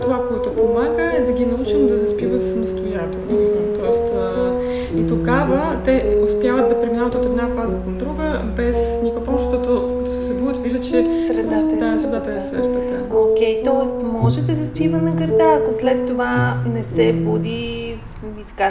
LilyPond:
\new Staff \with { instrumentName = "tuba" } { \time 4/4 \tempo 4 = 110 b4 ais4 b4 gis4 | fis2 gis4 ais4 | b4 e4 fis4 gis4 | ais4 b4 fis2 |
ais4 b2. | e'4 dis'4 cis'4 b4 | a4 b4 b,4 e4 | a4 b4 b,4 e4 | }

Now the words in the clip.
това, което помага е да ги научим да заспиват самостоятелно. Мгм. Тоест, а, и тогава те успяват да преминават от една фаза към друга без никаква помощ, защото като се събудят, виждат, че Средата е да, същата. средата е същата. Окей, т.е. може да заспива на гърда, ако след това не се буди и така